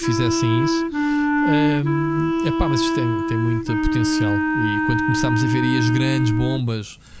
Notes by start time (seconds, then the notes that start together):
0.00 E4
0.90 D4
1.82 E4
3.64 D#4